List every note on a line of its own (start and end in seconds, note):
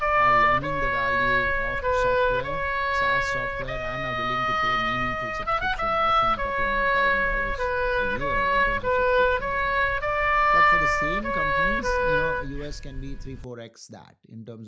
0.00 0.61 D5
0.62 1.82 C#5
1.82 2.43 B4
2.43 3.64 C#5
3.67 5.46 D#5
5.46 5.60 E5
5.60 5.75 F#5
5.77 6.37 E5
6.37 7.58 C#5
7.58 8.18 B4
8.19 8.80 C#5
8.83 9.40 B4
9.40 10.01 C#5
10.01 11.22 D5
11.23 11.82 C#5
11.82 12.43 B4